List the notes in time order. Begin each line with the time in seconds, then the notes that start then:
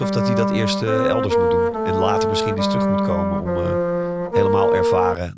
0.00 G3
0.85 C4
1.29 A#3
1.73 A3
2.56 G3
3.44 F3
4.31 A#3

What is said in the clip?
Of dat hij dat eerst elders moet doen. En later misschien eens terug moet komen om helemaal ervaren.